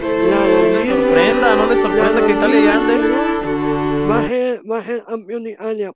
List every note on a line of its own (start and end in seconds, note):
0.00 0.86 A3
0.00 0.86 E4
0.00 0.87 A4
0.00 0.86 C5
0.86 1.28 B3
0.86 4.29 D4
0.86 2.56 G4
0.86 1.71 B4
1.30 1.69 C4
1.69 3.41 D4
1.69 4.28 A4
2.56 2.99 F#4
3.00 3.42 E4
3.44 4.29 D3
3.44 4.29 F#4